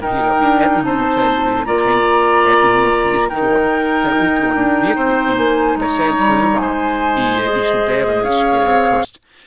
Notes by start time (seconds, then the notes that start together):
0.00 D#4 A#4 G5
0.40 D4
0.83 C4 C5 A5
1.65 A#3 F4 D5 A#5
3.29 D#3 D#4 A#4 G5
4.13 D#4
4.54 D4
4.95 C4 C5
5.36 A#3 G#5
5.75 G#3 C#5 A#5
6.18 G3
6.58 G#3 C5 G#5
7.41 G#4 D#5
8.22 C#4 C#5 F5
8.64 C4